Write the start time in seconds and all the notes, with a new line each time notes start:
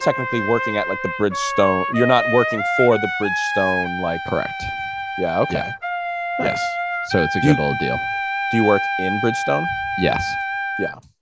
0.00 C5
1.30 C#5
1.93 D#5
2.57 F5
2.91 F#5
3.23 G#5
3.85 G5
5.81 F5
7.09 G5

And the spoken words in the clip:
technically working at like the Bridgestone. You're not working for the Bridgestone. Like, correct. yeah, okay, Yeah. nice. So it's a Do you- good little deal. Do you work in Bridgestone? Yes. Yeah.